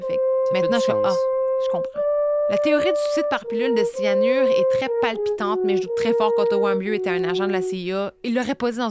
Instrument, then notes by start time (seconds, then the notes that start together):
horn
0.00 C5
1.94 D5
3.43 A#4
3.93 C5
4.85 A#4
5.13 G#4
5.39 F#4
5.86 A#4
6.83 F#4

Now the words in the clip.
Fait que Ça maintenant, je ah, je comprends. La théorie du suicide par pilule de cyanure est très palpitante, mais je doute très fort qu'Otto Warmbier était un agent de la CIA. Il l'aurait pas dit dans